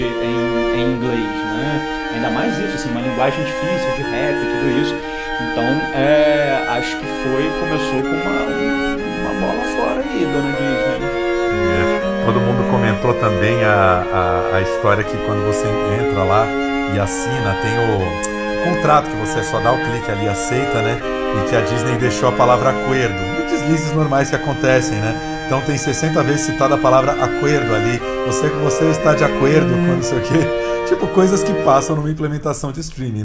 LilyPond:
<<
  \new Staff \with { instrumentName = "violin" } { \time 4/4 \tempo 4 = 60 d''4 g''2 gis''4~ | gis''4 g''4 fis''4 gis''4 | f''8 fis''8 gis''4 fis''4 f''4 | dis''2 cis''4 dis''4 |
f''4 g''4 gis''4 g''4 | f''4 dis''4 f''2 | g''2. f''4 | dis''2 d''4 dis''4 | }
  \new Staff \with { instrumentName = "violin" } { \time 4/4 ais'2. c''4 | ais'2. gis'4~ | gis'2 ais'8 c''8 cis''4~ | cis''4 c''4 ais'4 gis'4~ |
gis'4 ais'4 c''4 ais'4~ | ais'8 gis'8 g'4 c''4 ais'4~ | ais'1 | c''2 ais'2 | }
  \new Staff \with { instrumentName = "viola" } { \time 4/4 f'4 dis'2. | f'4 dis'2. | cis'4 dis'4 cis'8 dis'8 f'4 | ais4 f'2 dis'4 |
cis'2 dis'2 | d'4 dis'2 d'4 | dis'2. f'4 | g'4 f'2 g'4 | }
  \new Staff \with { instrumentName = "cello" } { \time 4/4 ais4 dis'4 d'4 c'4 | d'4 dis'2 c'4 | cis'4 c'4 ais4. gis8 | g4 a4 ais4 c'4 |
cis'4 ais4 gis4 dis4 | ais4 c'8 ais8 gis4 ais4 | dis2 dis'4 d'4 | c'8 ais8 gis8 f8 ais4 dis4 | }
>>